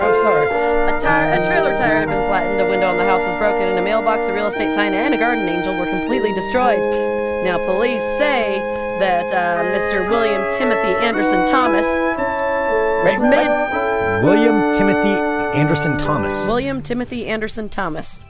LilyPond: <<
  \new Staff \with { instrumentName = "trumpet" } { \time 4/4 \tempo 4 = 116 f''2 g''2 | f''1~ | f''8. g''2. ais''16~ | ais''8. gis''2.~ gis''16~ |
gis''2~ gis''8 dis''4 e''8~ | e''4. fis''4 gis''4 a''8~ | a''4. g''2 fis''8~ | fis''2. b'4 | }
  \new Staff \with { instrumentName = "horn" } { \time 4/4 c''4 ais'2.~ | ais'1~ | ais'1~ | ais'8. c''2.~ c''16~ |
c''2.~ c''8 cis''8~ | cis''4. b'2 cis''8~ | cis''4. d''4 a'4.~ | a'2. g'4 | }
  \new Staff \with { instrumentName = "trombone" } { \time 4/4 f'4 d'4 dis'2 | d'1~ | d'8. dis'2.~ dis'16~ | dis'1~ |
dis'2~ dis'8 gis'4.~ | gis'8 a'4 fis'4 e'4.~ | e'4. d'4 e'4 d'8~ | d'1 | }
  \new Staff \with { instrumentName = "tuba" } { \time 4/4 a4 ais4 dis8 f8 g8 dis8 | ais1~ | ais8. dis'2. g16~ | g8. gis2.~ gis16~ |
gis2.~ gis8 cis'8~ | cis'4. dis'4 e'4 cis'8~ | cis'8 a4 b4 cis'4 d'8~ | d'2 d4 g4 | }
>>